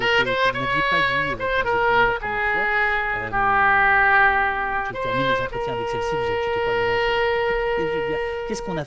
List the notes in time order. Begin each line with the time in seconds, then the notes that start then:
0.00 A#4
0.25 C5
0.53 C#5
1.39 C5
1.64 A#4
2.21 G#4
3.31 G4
4.93 C5
5.51 A#4